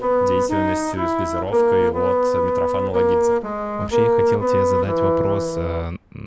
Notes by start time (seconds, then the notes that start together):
0.00 B3
0.48 D#4
0.96 E4
1.51 A#3
1.93 B3
2.92 A#3
3.42 G#3
3.90 A#3
4.39 B3
4.84 E3